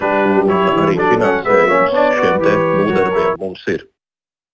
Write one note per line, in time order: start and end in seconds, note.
0.00 0.46 G3
0.00 0.47 D4
0.00 0.94 G4
0.00 0.47 B4
0.46 0.70 F#3
0.46 0.96 E4
0.46 0.96 C#5
0.72 0.96 E3
0.94 1.44 F#3
0.94 1.21 D4
0.94 1.42 A4
0.94 1.21 D5
1.21 1.44 C#4
1.21 1.44 F#5
1.44 1.67 G#3
1.44 1.68 B3
1.44 1.68 B4
1.44 1.92 E5
1.67 1.90 A#3
1.67 1.92 C#4
1.67 2.16 C#5
1.90 2.37 B3
1.90 2.16 D4
1.90 2.42 D5
2.16 2.40 F#4
2.16 2.88 B4
2.37 2.85 E3
2.37 2.88 G4
2.37 3.36 C#5
2.88 3.36 F#3
2.88 3.12 F#4
2.88 3.36 A#4
3.13 3.36 E4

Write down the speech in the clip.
Un arī finansējums šiem būvdarbiem mums ir.